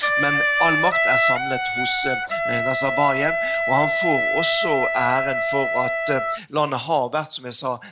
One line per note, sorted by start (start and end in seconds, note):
0.02 0.91 D5
0.91 1.35 E5
1.35 2.27 F#5
2.30 6.39 E5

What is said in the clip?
Men all makt er samlet hos eh, Nazarbayev. Og han får også æren for at eh, landet har vært som jeg sa,